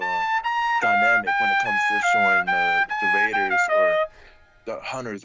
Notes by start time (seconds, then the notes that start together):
0.00 A5
0.43 A#5
0.81 F5
1.25 G5
1.65 G#5
2.02 F5
2.46 G5
2.88 G#5
3.32 G5
3.50 F5
3.68 D#5